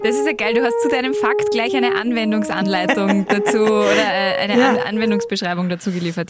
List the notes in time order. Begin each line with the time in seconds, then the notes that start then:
0.00 G#4
0.41 A#4
1.02 G#4
1.62 G4
2.06 D#4
3.25 G#4
3.67 B4
4.06 C#5
4.47 B4
4.92 A#4